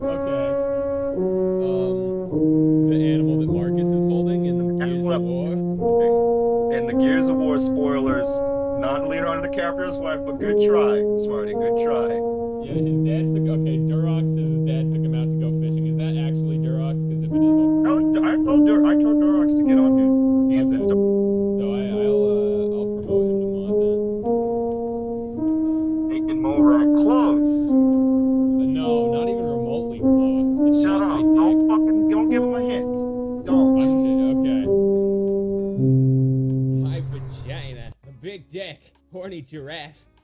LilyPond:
\new Staff \with { instrumentName = "tuba" } { \time 4/4 \tempo 4 = 52 cis'4 fis4 dis4 f4~ | f4 ais4 c'4 cis'4~ | cis'4 gis4 ais4 dis4~ | dis2. dis'4 |
d'4 c'4 g4 gis4 | g8 gis8 ais4 dis'4 d'4 | c'4 ais4 c'8 d'8 dis'4 | b4 c'4 g4 c4 | }